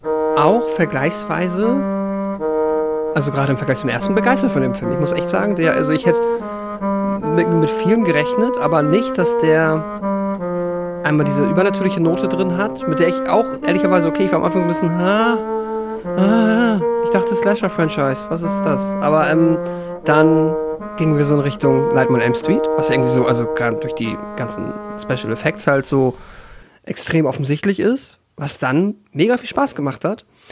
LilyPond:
\new Staff \with { instrumentName = "bassoon" } { \time 4/4 \tempo 4 = 75 dis4 gis4 g4 dis4 | gis4 g4 f4 c'8 ais8 | gis8 g8 a4 b4 c'8 ais8 | gis8 g8 f4 g4 c4 |
c'4 d'4 dis'4 a4 | f4 ais4 gis4 g4 | f4 dis4 gis4 ais4 | dis2 gis2 | }